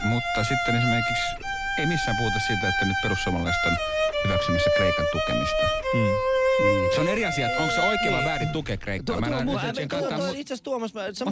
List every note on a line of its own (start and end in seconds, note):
0.00 1.36 F5
1.42 3.45 G5
3.45 3.77 F5
3.77 4.11 D#5
4.12 5.14 D5
5.14 5.82 D#5
5.82 7.19 C5
7.20 8.57 F5